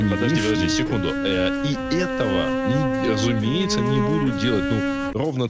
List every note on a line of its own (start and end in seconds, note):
0.00 0.86 D#4
0.90 1.73 C#4
1.73 3.42 C4
3.42 4.27 G#3
4.27 5.13 C#4